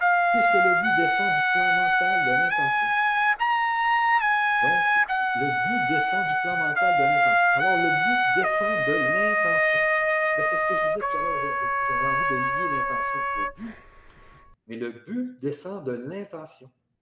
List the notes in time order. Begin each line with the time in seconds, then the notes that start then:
0.00 F5
0.83 F#5
2.50 G#5
3.39 A#5
4.20 G#5
5.08 F#5
6.75 F5
7.59 F#5
8.43 D#5
11.01 C#5